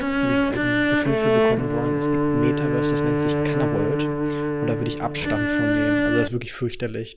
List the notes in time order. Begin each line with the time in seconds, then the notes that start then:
0.00 C#4
0.55 D4
1.06 A3
1.57 D3
5.24 D4